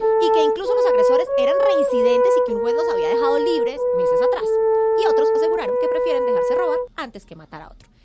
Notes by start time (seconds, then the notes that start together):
0.00 A4
0.63 B4
1.26 C#5
1.88 B4
2.47 A#4
3.75 B4
4.38 A4
5.62 B4